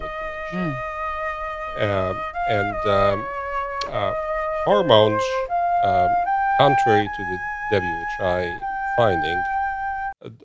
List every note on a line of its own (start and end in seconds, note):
0.00 2.33 D#5
2.33 2.72 F5
2.72 3.10 D#5
3.10 3.88 C#5
3.90 4.68 D#5
4.69 5.47 C5
5.48 6.25 F5
6.25 7.03 G5
7.04 8.60 G#5
8.60 10.13 G5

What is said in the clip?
with dementia. Mm. Um, and um, uh, hormones, um, contrary to the WHI finding, uh,